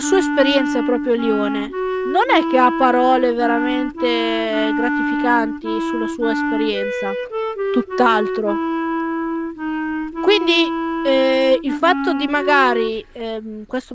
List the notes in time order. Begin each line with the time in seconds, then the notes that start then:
0.00 D4
1.13 C#4
1.69 F#4
2.24 E4
3.36 D4
3.94 E4
4.48 D4
5.61 E4
6.17 D4
6.72 B4
7.30 A4
7.55 G4
7.87 F#4
8.42 E4
9.54 D#4
10.12 E4
11.64 D4
11.79 C#4
12.34 F#4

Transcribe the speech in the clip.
sua esperienza proprio a Lione non è che ha parole veramente gratificanti sulla sua esperienza, tutt'altro. Quindi eh, il fatto di magari, ehm, questo